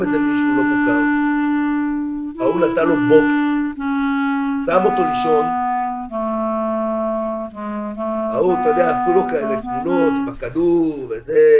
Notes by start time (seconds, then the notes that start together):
0.00 D4
2.35 E4
2.80 D4
3.75 C#4
4.70 B3
6.09 A3
7.51 G#3
7.95 A3
8.45 B3
9.38 A3
9.62 B3
9.84 C#4